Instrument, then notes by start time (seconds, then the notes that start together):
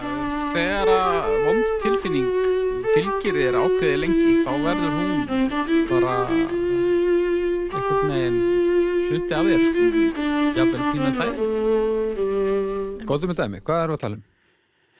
viola
0.01 D4
0.79 A4
1.02 G4
1.22 A4
1.81 G4
2.03 F#4
2.83 A4
3.04 G4
3.25 F#4
4.05 E4
4.48 D4
5.27 C4
5.50 D4
5.67 E4
5.88 F4
6.08 G4
6.28 E4
6.48 F4
7.71 G4
8.11 F4
9.35 E4
9.74 F4
9.92 E4
10.16 D4
10.54 E4
10.77 D4
10.96 C4
11.15 B3
11.21 A#3
11.36 A3
12.15 G3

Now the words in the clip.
þegar að vond tilfinning fylgir þér ákveði lengi þá verður hún bara einhvern veginn hluti af þér sko Mhm. jafnvel pínuð þægileg góðum með dæmi, hvað erum við að tala um?